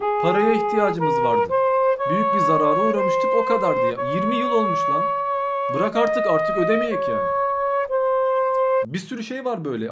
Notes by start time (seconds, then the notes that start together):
0.00 G#4
0.98 A#4
1.48 C5
1.96 C#5
2.95 C5
3.94 C#5
5.92 D#5
6.89 C#5
7.88 C5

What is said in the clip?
Paraya ihtiyacımız vardı. Büyük bir zarara uğramıştık o kadardı ya. 20 yıl olmuş lan. Bırak artık artık ödemeyek yani. Bir sürü şey var böyle.